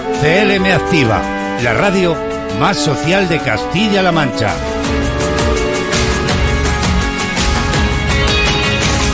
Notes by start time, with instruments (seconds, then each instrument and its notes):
0.00 bassoon A3, viola C4 A4, flute F#5
0.55 bassoon B3, viola D4 G4, flute G5
1.09 bassoon G3, viola B4
1.61 bassoon A3, viola C#4 A4, flute E5
2.69 viola D4, bassoon D4, flute F#5
3.25 bassoon C#4
3.52 bassoon B3, viola B4
3.75 bassoon A3
4.04 bassoon G3, flute E5
4.29 bassoon E3, viola C#4
4.45 viola B3
4.58 bassoon A3, viola C#4
4.83 bassoon A2, viola A4, flute D5
4.97 viola G4
5.10 bassoon D3, viola A3 F#4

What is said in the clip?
CLM Activa, la radio más social de Castilla-La Mancha.